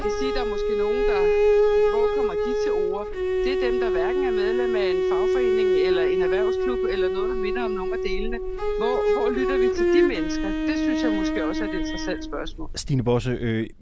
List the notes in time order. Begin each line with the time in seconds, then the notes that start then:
0.00 G#4
3.13 F#4
8.58 G#4
9.35 F#4
9.76 F4
10.12 D#4